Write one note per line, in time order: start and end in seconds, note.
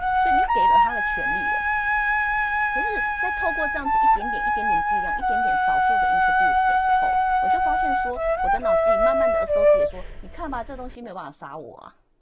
0.00 0.45 F#5
0.47 0.88 A#5
0.88 3.81 G#5
3.83 4.17 A5
4.19 5.19 G#5
5.19 8.12 F#5
8.14 8.36 E5
8.36 8.46 F#5
8.46 8.57 G5
8.61 9.47 E5
9.47 9.92 D5